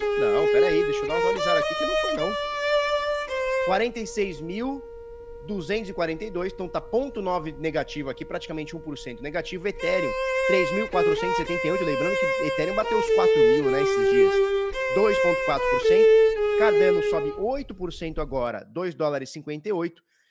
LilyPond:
\new Staff \with { instrumentName = "violin" } { \time 4/4 \tempo 4 = 110 gis'2 ais'8 d''8 dis''4 | d''2 c''4 ais'4~ | ais'1~ | ais'1~ |
ais'2 c''2 | gis'8 ais'8 c''2~ c''8 ais'8 | a'4 g'2 c''4~ | c''8 b'8 a'4 gis'2 | }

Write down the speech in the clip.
Não, peraí, deixa eu dar uma atualizar aqui que não foi não. 46.242, então tá 0,9 negativo aqui, praticamente 1% negativo. Ethereum, 3.478, lembrando que Ethereum bateu os 4 mil, né, esses dias. 2,4%. Cardano sobe 8% agora, 2 dólares e 58.